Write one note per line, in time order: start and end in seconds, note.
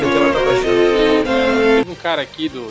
0.00 0.61 A#3
0.00 0.32 C#4
0.00 0.32 F4
0.00 0.33 C#5
0.33 0.65 F#4
0.33 0.64 A#4
0.33 0.44 C5
0.44 0.60 C#5
0.60 1.25 C4
0.60 0.94 F4
0.60 1.25 A4
0.60 1.22 D#5
0.94 1.24 D#4
1.24 1.83 A3
1.24 1.83 C4
1.24 1.55 C5
1.24 1.83 F5
1.55 1.83 A4